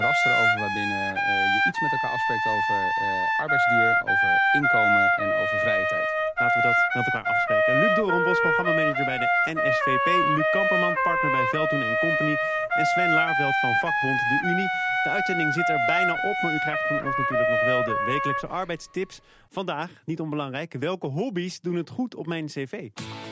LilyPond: \new Staff \with { instrumentName = "trumpet" } { \time 4/4 \tempo 4 = 104 f''4 gis''4 g''4 a''4~ | a''2 f''4 g''4 | f''4 dis''2 f''4 | fis''8 f''8 dis''4 ais'4 dis''8 f''16 fis''16 |
f''8 dis''8 cis''4 dis''4 c''4 | dis''2 f''4 g''4 | gis''4 fis''2 f''4 | fis''4 dis''8 cis''8 dis''4 cis''4 | }